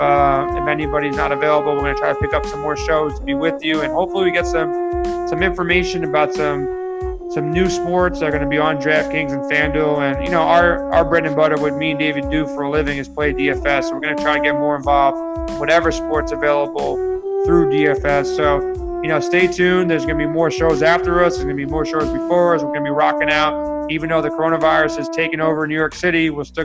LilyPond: \new Staff \with { instrumentName = "horn" } { \time 4/4 \tempo 4 = 75 f'4 gis'2. | cis'8 dis'8 f'2 fis'4~ | fis'4 f'4 cis'2~ | cis'1~ |
cis'8 fis'8 e'8 d'4 e'4.~ | e'4 fis'8 g'4 fis'4 f'8~ | f'8 e'4 fis'4. e'4 | d'2 e'4.~ e'16 d'16 | }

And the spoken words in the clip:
uh, if anybody's not available, we're to try to pick up some more shows to be with you, and hopefully we get some some information about some some new sports that are going to be on DraftKings and FanDuel. And, you know, our, our bread and butter, what me and David do for a living is play DFS. So we're going to try to get more involved in whatever sports available through DFS. So, you know, stay tuned. There's going to be more shows after us. There's going to be more shows before us. We're going to be rocking out. Even though the coronavirus has taken over New York City, we're still